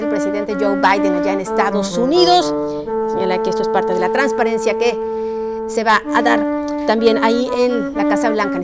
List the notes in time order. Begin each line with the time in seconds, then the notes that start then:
0.00 D4
0.48 C#4
0.94 D4
1.44 A3
1.68 G3
1.90 F3
2.12 E3
2.37 D3
2.84 A3
6.03 D4
6.96 C#4
7.45 B3
7.67 C#4
7.93 D4
8.38 C#4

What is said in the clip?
el presidente Joe Biden allá en Estados Unidos. Señala que esto es parte de la transparencia que se va a dar también ahí en la Casa Blanca, en